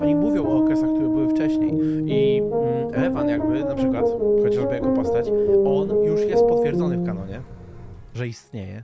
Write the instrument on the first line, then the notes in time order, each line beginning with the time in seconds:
tuba
0.00 D4
0.42 D#4
1.68 D#3
2.09 G#3
2.51 A#3
2.95 C4
3.16 D4
3.39 D#4
3.59 C#4
3.76 C4
3.98 A#3
4.18 G#3
4.59 C#4
4.82 C4
5.04 A#3
5.25 G#3
5.46 G3
5.89 G#3
6.32 A#3
6.71 F3